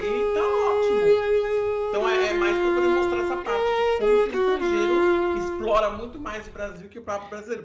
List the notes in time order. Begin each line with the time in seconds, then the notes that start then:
0.00 G#4
2.00 F#4
2.29 F4
3.45 A#4
4.00 G#4
4.33 F#4
4.59 F4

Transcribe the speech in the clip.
E tá ótimo. Então é, é mais para poder mostrar essa parte de como que um estrangeiro explora muito mais o Brasil que o próprio brasileiro.